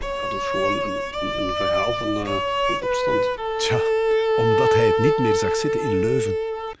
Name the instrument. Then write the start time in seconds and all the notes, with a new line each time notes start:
violin
0.01 C#5
1.12 D5
2.26 C#5
2.82 B4
3.37 A4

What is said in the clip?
ja, dat gewoon een, een verhaal van, uh, van opstand. Tja, omdat hij het niet meer zag zitten in Leuven.